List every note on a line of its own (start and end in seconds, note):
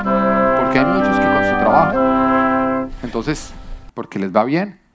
0.00 0.96 C3
0.00 0.48 G3
0.00 0.74 E4
0.00 0.75 C5
0.49 1.45 C4
0.74 0.98 F4
0.74 1.91 D5
0.96 1.91 G2
0.96 1.68 G4
1.46 1.93 B3
1.68 1.92 F4
1.91 2.87 C3
1.91 2.88 C4
1.91 2.89 E4
1.91 2.87 C5